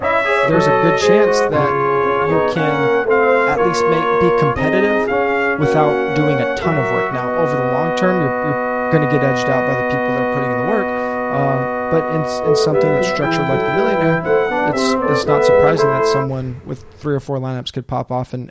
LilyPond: <<
  \new Staff \with { instrumentName = "trumpet" } { \time 4/4 \tempo 4 = 118 e''4 dis''2 cis''4~ | cis''4 fis''4 f''4 cis''4~ | cis''4 dis''4 f''4 fis''4~ | fis''4 e''4 dis''2~ |
dis''1~ | dis''1~ | dis''4 e''4 g''2 | fis''4 e''8 d''8 e''4 c''4 | }
  \new Staff \with { instrumentName = "horn" } { \time 4/4 dis''8 cis''4. c''4 gis'4~ | gis'4 ais'4 c''4 ais'4~ | ais'4 gis'2 fis'4 | cis''4 ais'4 b'2~ |
b'1~ | b'1~ | b'2 gis'8 a'8 b'4 | c''8 d''8 g'8 a'8 b'4 a'4 | }
  \new Staff \with { instrumentName = "trombone" } { \time 4/4 e'8 gis'8 a'4 gis'8 fis'8 f'4~ | f'8 dis'8 cis'4 c'4 f'4~ | f'4 dis'4 cis'2~ | cis'4 fis'2.~ |
fis'1~ | fis'1~ | fis'4 b4 e'2~ | e'8 d'8 c'4 b4 e'4 | }
  \new Staff \with { instrumentName = "tuba" } { \time 4/4 cis'4 fis4 gis4 cis4 | cis'8 b8 ais4 a4 ais4~ | ais4 c'4 cis'4 ais4~ | ais4 fis4 b2~ |
b1~ | b1~ | b8 a8 g8 fis8 e8 fis8 g8 e8 | a8 b8 c'8 b8 a8 gis8 a4 | }
>>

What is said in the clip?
there's a good chance that you can at least make be competitive without doing a ton of work. Now, over the long term, you're you're going to get edged out by the people that are putting in the work. Uh, but in in something that's structured like the millionaire, it's it's not surprising that someone with three or four lineups could pop off and,